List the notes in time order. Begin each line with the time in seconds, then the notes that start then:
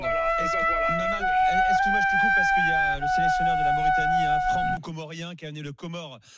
0.02 E5
1.20 F#5
1.77 G5
2.99 F#5